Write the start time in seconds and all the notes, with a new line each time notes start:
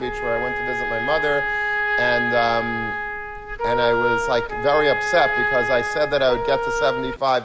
0.00 G#4
3.59 A#4
4.49 G#4
6.27 A#4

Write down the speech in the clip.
Beach, where I went to visit my mother, and um, and I was like very upset because I said that I would get to seventy five